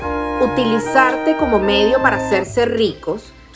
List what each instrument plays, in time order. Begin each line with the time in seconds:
0.00 tuba D4, trombone F4, horn A#4, trumpet G#5
0.84 trombone D#4, tuba D#4, trumpet G5
1.62 tuba C4, horn C5, trumpet A5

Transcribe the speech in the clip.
utilizarte como medio para hacerse ricos,